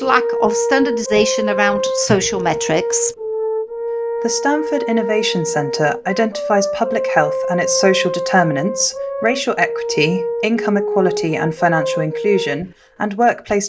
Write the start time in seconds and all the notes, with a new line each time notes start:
0.00 A#4
1.04 C5
2.10 A#4
3.17 A4
3.67 A#4
6.04 C5
6.32 D5
6.82 C5
8.92 C#5
9.47 A#4
10.51 G#4
11.29 A#4
11.57 C5
12.09 A#4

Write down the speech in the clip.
lack of standardization around social metrics. The Stanford Innovation Center identifies public health and its social determinants, racial equity, income equality and financial inclusion, and workplace